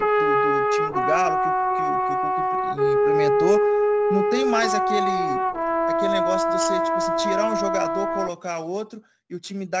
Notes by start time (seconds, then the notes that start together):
0.00 G#4
0.93 F#4
2.77 G#4
4.62 F#4
5.54 E4